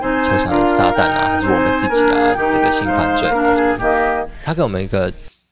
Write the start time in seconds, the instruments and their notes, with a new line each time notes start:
0.00 bassoon C4, clarinet D#4, oboe C5, flute G#5
0.47 bassoon D4, clarinet F4, oboe A#4, flute F5
0.94 bassoon D#4, clarinet D#4, flute G5
1.41 bassoon C4, oboe C5, flute G#5
1.89 bassoon A#3, clarinet D4, oboe A#4
2.13 oboe G#4, flute F5
2.33 bassoon D#3, clarinet D#4, oboe G4, flute G5
2.84 bassoon G#3, oboe C5, flute F5
3.29 bassoon A#3, clarinet D4, oboe A#4
3.56 oboe G#4
3.78 bassoon D#3, clarinet A#3, oboe G4, flute D#5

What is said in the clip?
抽象的撒旦啊，还是我们自己啊，还是这个性犯罪啊什么的，他给我们一个。